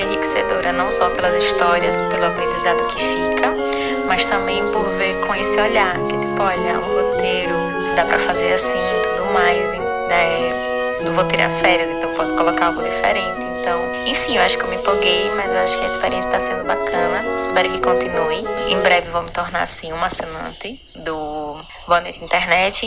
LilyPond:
<<
  \new Staff \with { instrumentName = "trumpet" } { \time 4/4 \tempo 4 = 101 dis''2. f''8 dis''8 | cis''4 dis''4 f''2 | dis''2 cis''2 | fis''8 gis''4 fis''8 e''8 dis''4 e''8~ |
e''8 fis''4 dis''4 gis''4.~ | gis''8 fis''4 e''4 dis''4.~ | dis''4 e''4 fis''4 dis''4 | e''2 dis''4 e''8 dis''8 | }
  \new Staff \with { instrumentName = "horn" } { \time 4/4 ais'4 c''2. | ais'4 gis'2 ais'4~ | ais'4 gis'8 fis'8 f'4 fis'8 gis'8 | a'8 b'8 a'8 b'8 cis''8 b'4.~ |
b'8 cis''4 b'2~ b'8~ | b'4. cis''4 b'4.~ | b'2 cis''4 b'8. ais'16 | gis'4 fis'4. gis'16 ais'16 b'4 | }
  \new Staff \with { instrumentName = "trombone" } { \time 4/4 g'2 gis'4 a'4 | f'4 dis'4 cis'2~ | cis'4 c'4 gis4 a8 b8~ | b8 cis'2 fis'4 gis'8~ |
gis'8 fis'2 e'4.~ | e'8 fis'2.~ fis'8~ | fis'4 gis'4 fis'2 | e'8 dis'8 cis'4 b8 dis'8 gis'4 | }
  \new Staff \with { instrumentName = "tuba" } { \time 4/4 dis'8 cis'8 c'8 ais8 gis8 g8 f4 | ais4 c'4 cis'8 c'8 ais8 gis8 | fis4 gis4 cis4 fis8 gis8 | fis8 f8 fis8 gis8 a8 b8 a8 gis8~ |
gis8 ais4 b4 e4 e'8~ | e'8 dis'4 ais4 b4. | ais4 gis4 ais4 b4 | cis'8 b8 ais8 fis8 b8 ais8 gis8 fis8 | }
>>